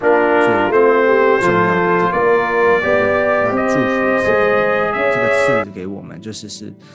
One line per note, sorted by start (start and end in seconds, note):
0.01 0.69 A#3
0.01 0.71 D4
0.01 1.06 F4
0.01 0.71 A#4
0.69 1.40 A3
0.69 1.41 C4
0.69 2.12 C5
1.06 1.41 G4
1.40 2.11 F3
1.40 2.82 F4
1.40 2.11 A4
2.12 2.83 A#3
2.12 2.81 A#4
2.12 3.53 D5
2.81 3.51 B3
2.81 4.23 G4
2.81 3.52 D5
3.51 4.21 C4
3.51 4.93 C5
3.51 4.92 D#5
4.23 4.95 G#3
4.23 5.64 G#4
4.92 5.64 C#4
4.92 5.64 C#5
4.92 5.63 E5